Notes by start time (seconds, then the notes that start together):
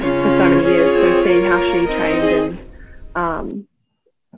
0.00 C#3 C#4 F4 C#5
0.62 C#4 F4 G#4
0.94 C4
1.26 A#3 A#4
1.85 C4 D#4 D#5
2.19 G#4